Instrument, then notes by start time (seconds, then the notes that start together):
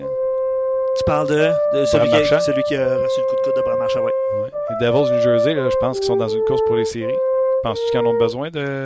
horn
0.00 C5
1.37 D5
2.76 C5
4.52 D5
4.67 E5
4.86 D5
5.55 C5
5.91 G4
6.23 A4
7.00 C5
7.65 A#4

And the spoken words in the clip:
Hein. Tu parles de, de celui, qui a, celui, qui a, reçu le coup de coude de Brad Marchand, oui. Ouais. Les Devils du New Jersey, là, je pense qu'ils sont dans une course pour les séries. Penses-tu qu'ils en ont besoin de.